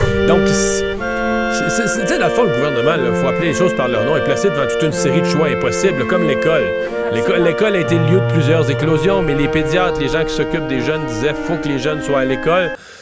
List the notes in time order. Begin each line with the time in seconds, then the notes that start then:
0.00 G3 G4 A#4 D5
0.95 A3 F4 C5 F5
1.97 A#3 D5
2.45 A#4
2.93 F3 A4 C5
3.44 A3 C5
3.94 A#3 D5
4.41 A#4
4.90 F3 A4 C5
5.88 A3 C5
6.87 A#3 A#4 D5
7.85 A#2
8.84 D#3 D#4 G5
10.83 D#4
11.31 D4
11.80 C4 C5
12.28 G#5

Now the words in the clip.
Donc, tu sais, dans le fond, le gouvernement, il faut appeler les choses par leur nom et placé devant toute une série de choix impossibles, comme l'école. L'école a été le lieu de plusieurs éclosions, mais les pédiatres, les gens qui s'occupent des jeunes disaient faut que les jeunes soient à l'école.